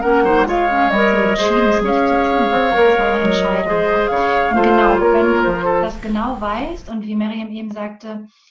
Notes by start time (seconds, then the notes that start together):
0.00 A#3 C#4 A#4 F#5
0.24 D#4 C5
0.46 G#3 F4 C#5 F5
0.69 C#4
0.90 G3 A#4 D#5
1.37 G#3 G#4 C5
1.82 C#4 C#5 F5
2.50 C4
2.71 A#3 A#4
2.97 G#3
3.18 F#3 D#5
3.64 G#3 G#4 C5
4.07 C#3 C#5 F5
4.54 A3 F4 C5
4.98 A#3 A#4 C#5
5.42 F3 C5
5.64 A4